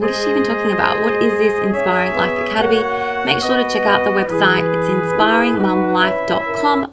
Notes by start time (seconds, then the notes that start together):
0.00 G#3 G#4 C5 D#5
1.71 C#4 C#5 E5
2.13 B3
2.57 A#3 F#4 F#5
3.42 B3 B4 D#5
4.27 E3 G#4 B4
5.16 E4
5.57 D#4 F#4
5.99 C#4 E4 E5
6.46 A#4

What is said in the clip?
what is she even talking about? What is this Inspiring Life Academy? Make sure to check out the website. It's inspiringmumlife.com